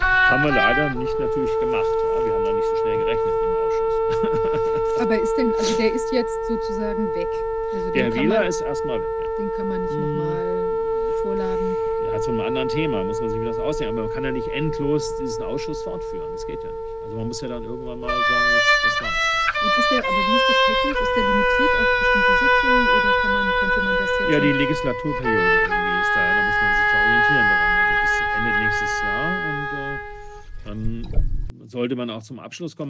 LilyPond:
\new Staff \with { instrumentName = "oboe" } { \time 4/4 \tempo 4 = 63 fis'8 g'8 a'2.~ | a'1~ | a'1~ | a'1~ |
a'2. d''4 | e''8 d''8 c''4 b'2~ | b'2~ b'8 a'8 gis'4~ | gis'1 | }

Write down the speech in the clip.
Haben wir leider nicht natürlich gemacht. Ja, wir haben da nicht so schnell gerechnet im Ausschuss. Aber ist denn, also der ist jetzt sozusagen weg? Also der Wähler ist erstmal weg. Ja. Den kann man nicht mhm. nochmal vorladen. Ja, zu einem anderen Thema muss man sich wieder das aussehen. Aber man kann ja nicht endlos diesen Ausschuss fortführen. Das geht ja nicht. Also man muss ja dann irgendwann mal sagen, jetzt das war's. Und ist der, aber wie ist das technisch? Ist der limitiert auf bestimmte Sitzungen oder kann man, könnte man das jetzt? Ja, die Legislaturperiode irgendwie ist da. Da muss man sich orientieren daran. Also das endet nächstes Jahr und äh, dann sollte man auch zum Abschluss kommen.